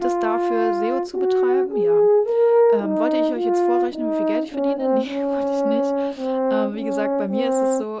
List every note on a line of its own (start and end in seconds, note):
0.00 1.10 F4
1.13 1.69 F#4
1.70 2.25 G#4
2.25 2.80 A#4
2.80 3.34 D#4
3.34 3.90 F4
3.92 4.48 D#4
4.51 4.76 C#4
4.76 5.04 C4
5.04 6.15 C#4
6.15 6.71 C4
6.72 7.27 C#4
7.27 7.83 C4